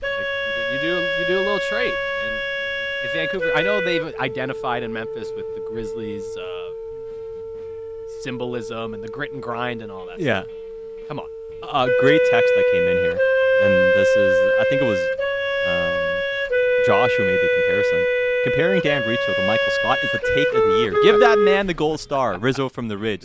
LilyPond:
\new Staff \with { instrumentName = "clarinet" } { \time 4/4 \tempo 4 = 89 cis''1~ | cis''4 b'4 a'2~ | a'1~ | a'1~ |
a'4. b'2 c''8~ | c''2~ c''8 cis''4.~ | cis''8 b'2.~ b'8 | cis''2 b'8 a'8 gis'4 | }